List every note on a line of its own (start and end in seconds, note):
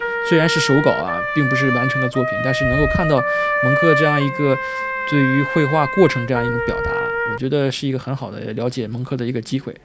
0.00 1.05 A#4
1.07 2.12 D5
2.13 3.16 D#5
3.16 4.20 D5
4.20 6.30 C5
6.33 7.38 A#4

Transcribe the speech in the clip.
虽然是手稿啊，并不是完成的作品，但是能够看到蒙克这样一个对于绘画过程这样一种表达，我觉得是一个很好的了解蒙克的一个机会。